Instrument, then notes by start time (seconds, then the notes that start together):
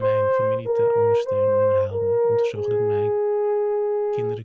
horn
0.00 C5
0.65 A#4
1.25 C5
1.91 A#4
2.53 G#4